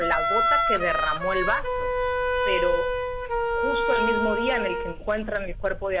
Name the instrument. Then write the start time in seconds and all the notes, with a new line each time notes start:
oboe
0.00 E5
0.79 D#5
1.19 C#5
1.63 B4
3.29 A#4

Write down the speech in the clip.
la gota que derramó el vaso, pero justo el mismo día en el que encuentran el cuerpo de